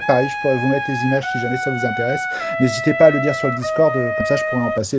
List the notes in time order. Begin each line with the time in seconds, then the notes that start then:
0.00 G#5
1.22 F#5
2.39 E5
3.61 D#5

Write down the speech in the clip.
Pareil, je pourrais vous mettre les images si jamais ça vous intéresse. N'hésitez pas à le dire sur le Discord, euh, comme ça je pourrais en passer